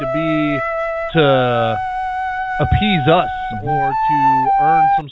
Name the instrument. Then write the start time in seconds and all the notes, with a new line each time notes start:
flute
0.00 E5
1.12 F#5
3.65 G5
3.89 A5
4.45 G5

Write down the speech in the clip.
to be to appease us or to earn some